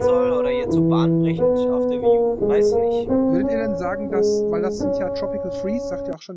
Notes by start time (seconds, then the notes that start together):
0.00 B3
0.68 E3
1.38 B3
2.02 A#3
2.40 G#3
2.71 A#3
3.08 C4
3.42 C#4
4.09 G#3
4.79 C#4